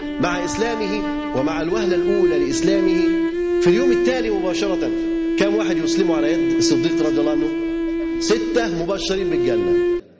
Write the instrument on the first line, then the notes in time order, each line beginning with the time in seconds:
viola
0.00 D4
1.68 F4
2.49 E4
3.32 F4
4.15 E4
9.17 F4